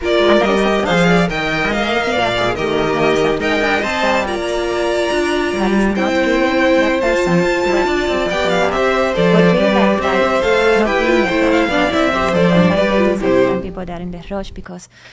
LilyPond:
<<
  \new Staff \with { instrumentName = "violin" } { \time 4/4 \tempo 4 = 141 d''4 dis''4 f''4 g''4 | f''2 dis''2 | g''4 a''4 ais''2~ | ais''2 g''2~ |
g''8 a''2. g''8 | f''8 e''4 d''2 e''8~ | e''8 f''4 g''4. f''4 | e''4 d''2 c''4 | }
  \new Staff \with { instrumentName = "violin" } { \time 4/4 ais'2 c''8 d''8 dis''4~ | dis''4 d''4 ais'2 | dis''2 d''2~ | d''2 c''2~ |
c''2~ c''8 d''4.~ | d''8 c''2 b'4 c''8~ | c''4. b'4 c''4 d''8~ | d''8 c''4. b'4 g'4 | }
  \new Staff \with { instrumentName = "viola" } { \time 4/4 f'4 g'4 gis'4 ais'4~ | ais'4. gis'8 g'2 | ais'4 c''4 f'2~ | f'2 e'2~ |
e'8 f'2. g'8~ | g'4. a'4 g'4.~ | g'8 a'4 g'8 f'8 e'4 d'8 | e'8 g'8 a'8 d'8 g'8 f'8 e'4 | }
  \new Staff \with { instrumentName = "cello" } { \time 4/4 ais8 gis8 g4 f4 dis4 | ais4 ais,4 dis2 | dis'8 d'8 c'4 ais2 | d'4 g4 c'2~ |
c'8 f'8 f8 f'8 e'8 d'8 c'8 b8~ | b8 c'4 f4 g4 c'8~ | c'8 a4 e'4 a4 b8 | c'4 f4 g4 c4 | }
>>